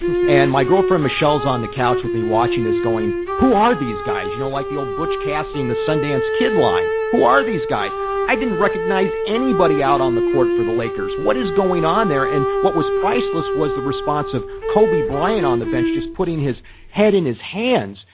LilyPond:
\new Staff \with { instrumentName = "viola" } { \time 4/4 \tempo 4 = 119 f'4 fis'4 gis'4. fis'8 | f'2~ f'8 g'8 gis'4~ | gis'4 g'2 a'4~ | a'2.~ a'8 g'8~ |
g'8 a'2 g'4 f'8~ | f'4. g'2~ g'8~ | g'1~ | g'4 a'4 g'8 f'8 e'4 | }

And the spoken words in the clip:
and my girlfriend Michelle's on the couch with me watching this going, who are these guys? You know, like the old Butch Cassidy and the Sundance Kid line. Who are these guys? I didn't recognize anybody out on the court for the Lakers. What is going on there? And what was priceless was the response of Kobe Bryant on the bench just putting his head in his hands